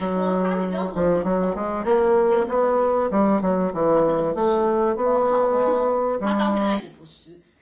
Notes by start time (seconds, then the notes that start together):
0.00 F#3
0.94 F3
1.24 F#3
1.55 G#3
1.84 A#3
2.48 B3
3.11 G3
3.41 F#3
3.73 E3
4.34 A3
4.96 B3
6.20 G3